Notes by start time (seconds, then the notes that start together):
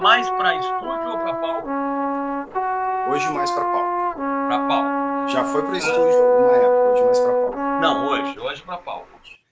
0.00 F#4
0.83 E4
1.64 C#4
2.54 F#4
3.34 F4
4.16 C#4
5.84 B3
7.52 C#4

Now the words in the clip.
mais para estúdio ou para palco? Hoje mais para palco. Para palco. Já foi para ah. estúdio uma época, hoje mais para palco. Não, hoje, hoje para Paulo.